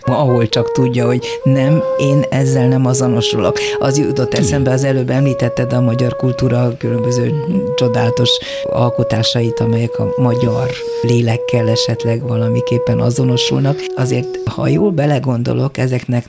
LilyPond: \new Staff \with { instrumentName = "horn" } { \time 4/4 \tempo 4 = 128 cis''8 c''8 ais'4 gis'8 ais'8 c''4~ | c''4 ais'4 gis'2~ | gis'2. cis''4~ | cis''2~ cis''8 b'4 ais'8 |
b'2 cis''2 | ais'4 b'2 ais'4 | b'4. ais'8 b'2 | ais'4 fis'2 e'4 | }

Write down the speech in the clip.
ahol csak tudja, hogy nem, én ezzel nem azonosulok. Az jutott eszembe, az előbb említetted a magyar kultúra különböző csodálatos alkotásait, amelyek a magyar lélekkel esetleg valamiképpen azonosulnak. Azért, ha jól belegondolok, ezeknek